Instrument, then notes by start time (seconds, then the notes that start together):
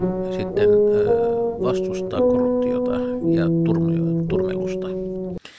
tuba
0.00 F#3
0.54 G#3
1.06 A#3
1.58 F#3
2.16 B3
3.21 E3
4.29 F#3